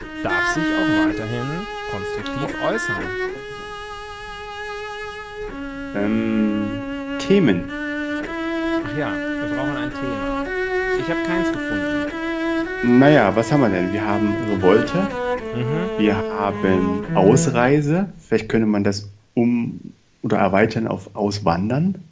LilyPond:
\new Staff \with { instrumentName = "cello" } { \time 4/4 \tempo 4 = 109 dis'8 f'8 dis'4 gis'2 | cis'8 dis'8 f'8 fis'8 gis'2~ | gis'2 cis'2~ | cis'2 d'4 e'4 |
d'2 cis'4 fis'4 | e'4 d'4 e'4 fis'4 | e'2~ e'8 d'8 cis'8 b8 | a2 gis4 e4 | }